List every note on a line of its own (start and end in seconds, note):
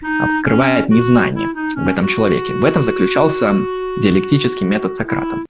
0.02 0.43 D#4
0.43 0.87 C#4
0.87 1.31 F#4
1.33 1.54 E4
1.54 1.74 D#4
1.74 1.96 C#4
1.99 5.05 F#4
5.05 5.45 E4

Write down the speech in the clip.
а, вскрывает незнание в этом человеке. В этом заключался диалектический метод Сократа.